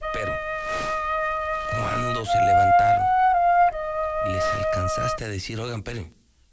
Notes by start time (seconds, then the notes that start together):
0.01 D#5
2.25 F5
2.97 F#5
3.33 F5
3.71 D#5